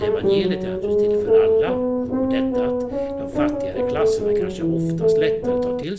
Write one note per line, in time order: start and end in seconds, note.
0.00 0.19 A3
0.23 0.42 G3
0.42 0.82 F#3
0.82 1.23 G#3
1.27 1.66 A3
1.66 2.07 B3
2.11 2.51 C4
2.51 2.90 B3
2.90 3.32 C#4
3.34 3.52 D4
3.52 3.73 C#4
3.76 3.97 B3
3.97 4.18 A3
4.19 4.39 G#3
4.39 4.58 F#3
4.58 5.00 E3
5.00 5.41 A3
5.42 5.83 B3